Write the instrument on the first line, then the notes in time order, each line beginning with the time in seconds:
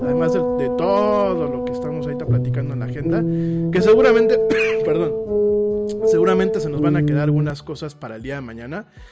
tuba
0.00 B3
2.27 B2
3.00 E3
3.78 A3
5.26 G#3
5.99 A3
6.75 D3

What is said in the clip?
Además de, todo lo que estamos ahorita platicando en la agenda. Que seguramente... perdón. Seguramente se nos van a quedar algunas cosas para el día de mañana.